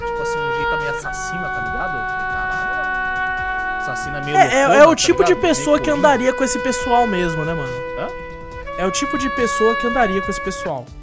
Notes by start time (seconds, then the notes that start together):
0.00 A#4
1.02 F#4
5.10 B4
8.64 C#5